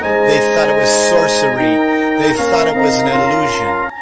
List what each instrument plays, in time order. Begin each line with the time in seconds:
0.00 tuba G#3, trombone D#4, horn C5, trumpet G#5
1.56 tuba D#4, horn A#4, trumpet G5
2.36 tuba A#3, trombone C#4, trumpet F5
2.74 tuba C4, trombone D#4
3.11 tuba C#4, trombone F4